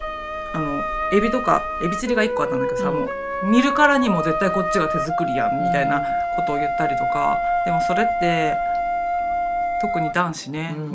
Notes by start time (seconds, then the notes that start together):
0.00 D#5
2.05 B4
3.06 C#5
4.05 D#5
5.07 F5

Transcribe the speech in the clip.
あのエビとかエビチリが1個あったんだけどさ、うん。もう見るからにも絶対こっちが手作りやん。みたいなことを言ったりとか、でもそれって特に男子ね、うん。